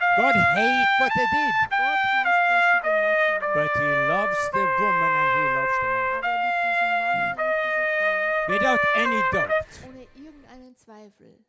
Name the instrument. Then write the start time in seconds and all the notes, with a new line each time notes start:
trumpet
0.00 F5
0.56 G5
1.10 A5
1.70 G5
2.24 F5
2.83 D#5
3.41 D5
4.53 C5
6.22 F5
7.37 D#5
8.48 D5
9.05 C5
9.32 D5
9.48 D#5